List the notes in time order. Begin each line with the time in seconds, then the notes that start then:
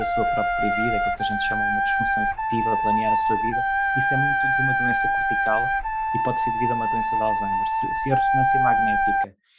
0.00 F5
1.18 G5
2.36 A5
3.51 G5
5.82 A5
8.10 G5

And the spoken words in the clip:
a sua própria vida, aquilo que a gente chama uma disfunção executiva, planear a sua vida, isso é muito de uma doença cortical e pode ser devido a uma doença de Alzheimer. Se, se a ressonância magnética